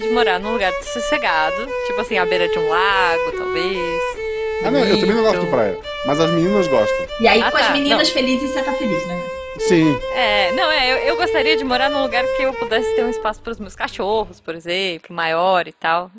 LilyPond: \new Staff \with { instrumentName = "violin" } { \time 4/4 \tempo 4 = 144 a'4 b'8 cis''8 d''4 cis''4 | b'4 a'2 b'4 | fis'4 b'4 a'2~ | a'2 d''4. c''8~ |
c''4 d''2 c''4~ | c''2. a'8 b'8 | c''2 ais'4 a'4 | d''4 c''4 ais'8 a'4. | }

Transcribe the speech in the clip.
de morar num lugar sossegado. Tipo assim, à beira de um lago, talvez. Ah, não, eu também não gosto de praia, mas as meninas gostam. E aí, Ah, com as tá, meninas felizes, você tá feliz, né? Sim. É, não, é, eu, eu gostaria de morar num lugar que eu pudesse ter um espaço para os meus cachorros, por exemplo, maior e tal.